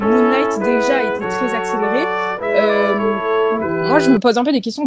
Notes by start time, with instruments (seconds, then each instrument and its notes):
0.00 tuba A3, trombone C#4, horn E4, trumpet A4
0.59 tuba G#3, trombone B3, trumpet B4
1.20 tuba F#3, trombone F#4, horn A4, trumpet C#5
1.81 trumpet D5
2.37 tuba G#3, trombone E4, horn B4, trumpet E5
2.68 trumpet D5
2.98 tuba A3, horn A4, trumpet C#5
3.60 tuba E3, horn G4, trumpet B4